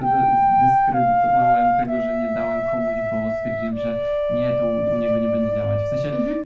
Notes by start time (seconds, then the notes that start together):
0.00 G5
0.92 F5
1.86 E5
3.71 D5